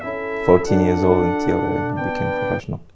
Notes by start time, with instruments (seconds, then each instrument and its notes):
0.00 tuba C#4, trombone E4, horn A4, trumpet E5
0.65 trombone D4, tuba D4, trumpet F#5
1.95 tuba B3, horn B4, trumpet G5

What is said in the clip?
14 years old until uh, I became professional.